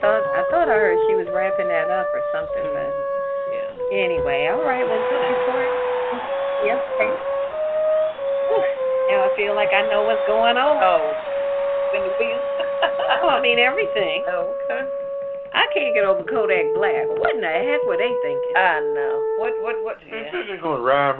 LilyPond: \new Staff \with { instrumentName = "horn" } { \time 4/4 \tempo 4 = 96 cis''4 a'4 d''2 | cis''2 b'2~ | b'2 cis''4 c''8 cis''8 | dis''4 cis''4 c''4 cis''4~ |
cis''4 dis''4 cis''2~ | cis''1~ | cis''4 d''4 a'2 | b'2 a'2 | }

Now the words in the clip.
thought I thought I heard she was wrapping that up or something, but Yeah. anyway, all right, well good report. Yep. Okay. Whew. Now I feel like I know what's going on. Oh, Wendy Williams. Oh, I mean everything. Oh, okay. I can't get over Kodak Black. What in the heck were they thinking? I know. What? What? What? You Yeah. think they're just gonna ride